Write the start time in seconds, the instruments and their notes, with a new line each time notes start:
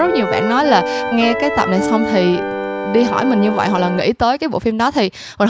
0.00 trombone A4, horn C5, trumpet F#5
0.06 tuba A3
0.58 tuba B3, trombone D4, horn B4, trumpet G5
1.17 tuba C#4, trombone E4, horn A4, trumpet E5
1.74 tuba D4, trombone D4, trumpet F#5
2.31 tuba G3, horn B4, trumpet G5